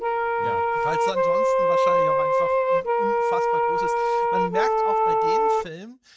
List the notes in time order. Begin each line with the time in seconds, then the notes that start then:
0.00 A#4
1.13 C5
2.84 A#4
4.50 A4